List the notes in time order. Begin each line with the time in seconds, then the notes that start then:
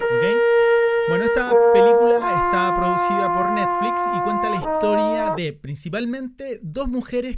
0.00 A#4
1.49 A#3
2.21 F4
4.64 D#4